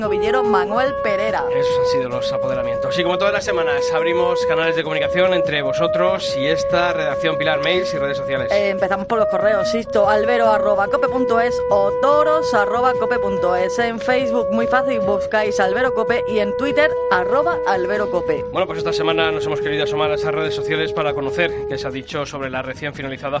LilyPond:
\new Staff \with { instrumentName = "horn" } { \time 4/4 \tempo 4 = 87 gis'4 cis''4 b'4 cis''4~ | cis''4 b'2 cis''4 | dis''4 cis''2.~ | cis''4~ cis''16 dis''4 cis''4. b'16~ |
b'1~ | b'16 cis''2 b'4.~ b'16~ | b'2. gis'4~ | gis'1 | }